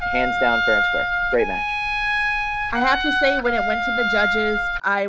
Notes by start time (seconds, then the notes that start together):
0.00 F5
1.38 G#5
2.74 F#5
3.44 F5